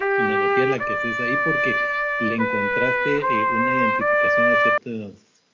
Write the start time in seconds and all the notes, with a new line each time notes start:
0.00 G4
0.79 D5
2.38 B4
3.21 C5
4.00 D5